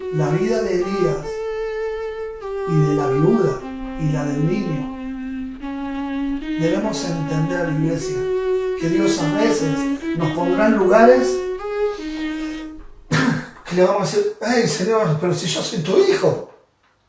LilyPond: \new Staff \with { instrumentName = "viola" } { \time 4/4 \tempo 4 = 150 fis'2 g'4 a'4~ | a'2 g'2~ | g'4 c'2.~ | c'2 cis'2 |
dis'4 cis'2. | fis'2 e'4 d'4 | cis'4 e'8 dis'8 cis'4 fis'4~ | fis'4 gis'4 dis'2 | }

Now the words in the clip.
la vida de Elías y de la viuda y la del niño. Debemos entender, iglesia, que Dios a veces nos pondrá en lugares que le vamos a decir, hey Señor, pero si yo soy tu hijo,